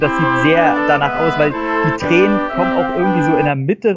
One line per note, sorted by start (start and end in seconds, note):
0.00 0.50 C4
0.00 0.50 E4
0.00 0.72 G4
0.00 0.51 C5
0.50 1.00 B3
0.50 0.99 D4
0.50 1.01 D5
0.74 0.99 A4
0.99 1.51 G#3
0.99 1.49 B3
0.99 1.51 B4
0.99 1.49 E5
1.49 1.98 A3
1.49 2.00 E4
1.49 1.98 A4
1.49 1.99 C5
1.98 2.48 B3
1.98 2.50 D4
1.98 3.48 G4
1.98 2.49 D5
2.49 3.01 C4
2.49 3.00 C4
2.49 2.74 E5
2.76 2.89 F5
2.90 3.01 E5
3.00 3.49 B3
3.00 3.49 D4
3.00 3.49 G5